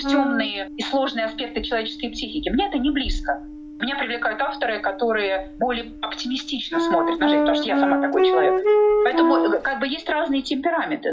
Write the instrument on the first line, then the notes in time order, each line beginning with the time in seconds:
saxophone
0.00 C#4
0.47 D4
6.68 E4
7.17 D4
7.67 C#4
8.14 F#4
8.61 G#4
9.10 E4